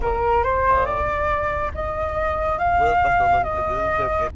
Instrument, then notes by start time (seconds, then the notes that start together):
flute
0.01 A#4
0.43 C5
0.85 D5
1.74 D#5
2.58 F5
3.43 D#5